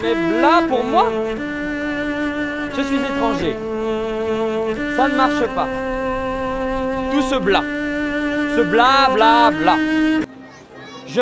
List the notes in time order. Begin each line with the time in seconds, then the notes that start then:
0.01 E4
0.69 A3
1.36 D4
2.71 C#4
3.42 A3
4.76 D4
5.45 C4
7.49 D4
8.87 C4
9.19 D4
9.52 D#4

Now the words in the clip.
Mais bla pour moi? Je suis étranger. Ça ne marche pas. Tout ce bla. Ce. Je